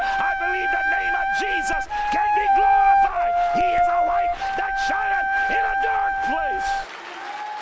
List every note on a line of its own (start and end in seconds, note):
0.00 1.86 G5
1.89 2.46 G#5
2.46 3.08 G5
3.12 4.36 F5
4.39 6.85 G5